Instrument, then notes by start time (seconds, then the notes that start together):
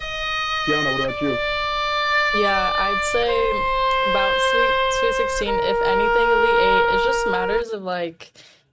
oboe
0.00 D#5
1.08 D5
3.27 C5
5.45 A#4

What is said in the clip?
Tiana, what about you? Yeah, I'd say about Sweet Sweet 16. If anything, Elite Eight. It just matters of like